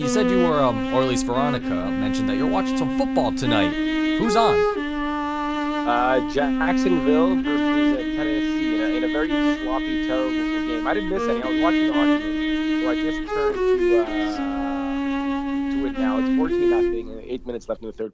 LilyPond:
\new Staff \with { instrumentName = "viola" } { \time 4/4 \tempo 4 = 113 b4 c'4. b8 c'4~ | c'2~ c'8 d'8 dis'4 | gis'4 d'2. | c'2 d'4 dis'4~ |
dis'4. d'8 dis'2~ | dis'4 ais8 dis'4 d'8 dis'4~ | dis'4 gis'8 fis'8 f'8 dis'8 cis'4~ | cis'2 c'4 f'4 | }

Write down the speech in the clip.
you said you were, um, or at least Veronica mentioned that you're watching some football tonight. Who's on? Uh, Jacksonville versus uh, Tennessee in a, in a very sloppy, terrible game. I didn't miss any. I was watching the hockey game, so I just turned to uh, to it now. It's fourteen nothing, and eight minutes left in the third